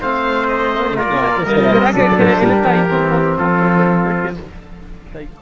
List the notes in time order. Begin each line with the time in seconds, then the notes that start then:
0.00 A3 C4 C5 F5
0.47 D#5
0.95 A#3 F4 A#4 D5
1.44 G3 A#3 D#5
1.71 C4
1.91 F#3 D4 A4 D5
2.18 C5
2.39 G3 G4 A#4
2.65 F3
2.89 E3 C4
3.38 F3 F4 A4